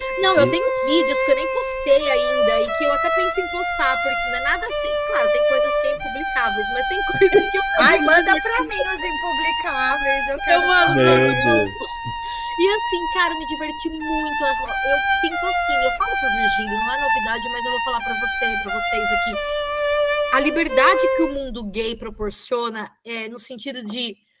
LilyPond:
\new Staff \with { instrumentName = "violin" } { \time 4/4 \tempo 4 = 90 c''2. d''4 | e''4 f''2 d''4~ | d''4 g''2.~ | g''4 gis''8 ais''4 gis''4 g''8~ |
g''8 gis''4 ais''2~ ais''8~ | ais''4 a''4 g''4 f''4 | g''4 a''4 ais''4 g''4 | f''4 d''2 c''4 | }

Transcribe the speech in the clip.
Não, eu tenho vídeos que eu nem postei ainda e que eu até penso em postar, porque não é nada assim. Claro, tem coisas que é impublicáveis, mas tem coisas que eu. Ai, manda para mim os impublicáveis, eu quero. Eu mando. E assim, cara, me diverti muito. Eu sinto assim, eu falo pro Virgílio, não é novidade, mas eu vou falar para você, para vocês aqui. A liberdade que o mundo gay proporciona é no sentido de